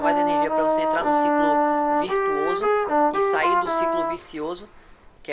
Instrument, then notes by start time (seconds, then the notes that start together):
trombone
0.00 D4
0.48 D#4
1.03 D4
2.08 G4
2.61 G#4
2.88 D4
3.13 G4
3.42 F4
3.65 E4